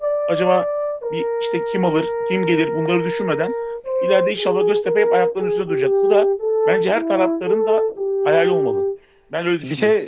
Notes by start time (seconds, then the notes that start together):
0.00 D5
1.01 A#4
3.84 C5
4.36 G#4
4.84 A#4
5.37 G#4
5.66 G4
6.39 A4
6.92 E4
7.43 A4
7.96 G4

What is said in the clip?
acaba bir işte kim alır, kim gelir bunları düşünmeden ileride inşallah Göztepe hep ayaklarının üstünde duracak. Bu da bence her taraftarın da hayali olmalı. Ben öyle Bir düşünüyorum.